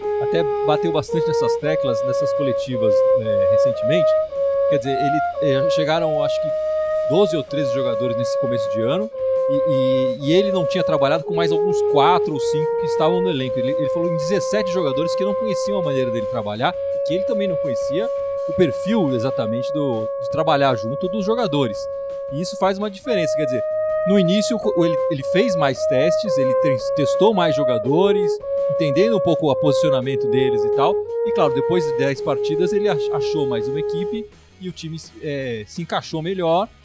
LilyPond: \new Staff \with { instrumentName = "horn" } { \time 4/4 \tempo 4 = 56 gis'4 ais'8 cis''4 c''8 cis''8 dis''8 | cis''8 f''8 cis''8 dis''4. cis''4~ | cis''8 c''4 cis''4 gis'4 ais'8~ | ais'8 c''2. cis''8~ |
cis''1~ | cis''4. dis''4. c''8 cis''8 | dis''8 c''8 cis''8 dis''8 gis'8 cis''4 c''8 | gis'4 ais'4 gis'2 | }